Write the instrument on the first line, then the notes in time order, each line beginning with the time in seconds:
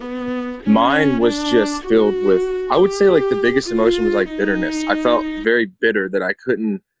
viola
0.00 B3
0.65 C#4
1.21 D4
1.83 F#4
2.72 G4
3.65 F4
4.25 D#4